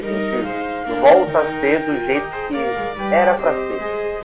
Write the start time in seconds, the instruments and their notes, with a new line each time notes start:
0.00 double bass G3, viola D#4 A#4, flute D#5
0.43 double bass G#3, viola C5, flute F5
0.85 double bass A#3, viola D4 A#4
1.26 double bass D#3, viola D#4, flute G5
1.90 viola F4
2.12 double bass D#4, viola G4
2.31 viola G#4 C5
2.52 double bass A#3, viola A#4 D5, flute F5
2.77 double bass G#3
2.95 double bass G3, viola B4, flute G5
3.36 double bass C4, viola G4 C5, flute D#5
3.80 double bass G#3, viola G#4